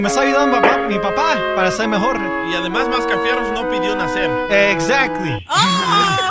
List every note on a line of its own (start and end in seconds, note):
0.00 0.90 C#4
0.00 1.32 G#4
0.00 0.89 C#5
0.00 0.90 F5
0.89 1.79 G#3
0.89 1.79 C5
0.89 1.75 D#5
1.32 1.77 F#4
1.75 2.69 C#3
1.75 3.57 E4
1.75 2.69 G#4
1.75 2.65 C#5
2.68 3.58 A#3
2.68 3.60 C#5
2.68 4.47 F#5
3.57 4.47 B3
3.57 4.46 D#4
3.57 5.39 B4
4.46 5.37 E3
4.46 4.91 E4
4.46 5.39 G#5
4.93 5.38 D#4